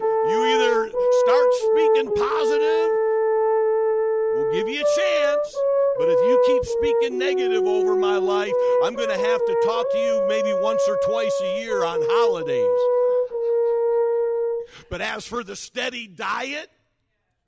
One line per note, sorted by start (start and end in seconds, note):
0.00 0.91 A4
0.93 1.59 B4
1.59 2.05 A4
2.06 2.28 G#4
2.28 4.79 A4
4.79 5.48 D5
5.53 5.95 C#5
5.95 6.64 B4
6.66 7.10 A#4
7.10 8.46 F#4
8.46 8.92 B4
8.94 9.16 C#5
9.16 9.39 B4
9.39 9.73 A#4
9.73 9.83 B4
9.83 11.66 C#5
11.67 11.90 B4
11.92 12.37 A#4
12.38 13.29 B4
13.31 14.68 A#4